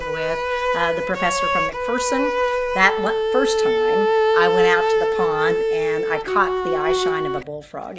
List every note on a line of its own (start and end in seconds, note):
0.00 1.13 B4
1.14 1.71 C#5
1.72 2.82 B4
2.82 6.24 A4
6.26 7.41 F#4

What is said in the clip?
with uh, the professor from McPherson, that first time I went out to the pond and I caught the eye shine of a bullfrog.